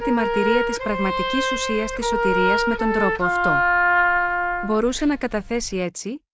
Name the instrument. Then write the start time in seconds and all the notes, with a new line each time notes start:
oboe
0.00 A#4
0.79 C5
2.01 A#4
2.78 A4
3.19 F4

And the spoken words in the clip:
τη μαρτυρία της πραγματικής ουσίας της σωτηρίας με τον τρόπο αυτό. Μπορούσε να καταθέσει έτσι,